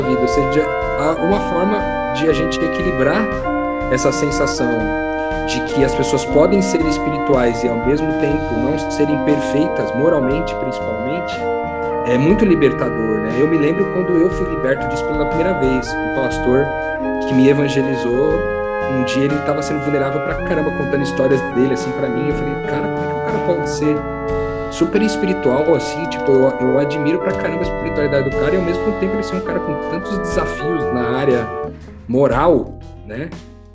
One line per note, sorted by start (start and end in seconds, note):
0.00 1.13 A3
0.00 0.57 F4
0.00 1.15 C5
0.00 1.14 F5
0.60 1.17 E4
1.15 2.29 B3
1.15 2.26 D4
1.15 2.28 D5
1.15 2.27 G5
2.26 3.42 C4
2.26 3.39 G4
2.26 3.98 C5
2.26 3.40 D#5
3.42 4.52 D4
3.42 4.55 F4
3.42 4.56 F5
3.99 9.06 A#4
4.52 5.66 D#4
4.52 5.68 D#4
4.52 5.70 G5
5.67 6.23 A#3
5.67 6.25 D4
5.67 7.96 F5
6.25 6.80 C4
6.25 6.80 D#4
6.80 7.37 D4
6.80 7.36 F4
7.37 7.92 A#3
7.37 7.95 D4
7.92 8.49 D#4
7.92 11.35 D#4
7.92 10.21 G5
8.53 9.09 D4
9.06 9.65 C4
9.06 11.32 C5
9.65 10.19 A#3
10.19 11.32 G#3
10.19 11.90 F5
11.32 12.46 A#3
11.32 12.47 D4
11.32 16.98 A#4
11.90 14.73 D#5
12.46 14.72 D#3
12.46 14.73 G4
14.74 15.87 A#3
14.74 15.86 D4
14.74 15.85 F5
15.85 18.12 D#4
15.85 16.43 D#4
15.85 16.98 G5
16.43 16.97 C#4
16.97 18.10 C4
16.97 17.57 G#4
16.97 19.28 G#5
17.59 18.12 A#4
18.11 19.25 G#3
18.11 20.39 G#4
18.11 19.25 C5
19.25 20.94 C#5
19.25 20.38 F5
19.31 20.37 C#4
20.37 21.50 F3
20.37 22.64 C#4
20.37 21.51 G#5
20.97 21.52 B4
21.51 22.08 F#3
21.51 26.04 A4
21.51 23.77 F#5
22.11 22.64 E3
22.64 23.77 D3
22.64 23.77 D4
23.79 24.91 A3
23.79 24.93 C#4
23.79 24.93 E5
24.91 25.47 D4
24.91 28.30 D4
24.91 27.19 F#5
25.49 26.04 C#4
26.04 26.61 B3
26.04 28.31 B4
26.63 27.19 A3
27.19 28.30 G3
27.19 29.44 E5
28.30 29.43 A3
28.30 29.43 C#4
28.30 30.00 A4
29.44 30.60 B3
29.44 30.01 D4
29.44 31.71 D5
30.00 30.58 E4
30.00 30.57 G#4
30.58 31.74 A3
30.58 31.71 F#4
30.58 31.74 A4